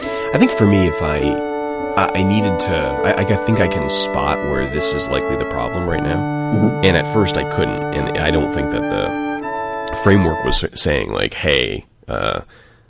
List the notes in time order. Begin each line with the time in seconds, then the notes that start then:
0.00 C#4 E4 A4 E5
1.18 D4 F#5
1.79 C#4
2.37 B3 B4
2.93 A3
3.51 G3 E5
4.69 A3 C#4 A4
5.88 D3 D4 F#5
8.26 D4
8.81 G5
9.40 C#4 E4 A5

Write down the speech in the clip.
I think for me, if I I I needed to, I, I think I can spot where this is likely the problem right now. And at first, I couldn't, and I don't think that the framework was saying like, "Hey, uh,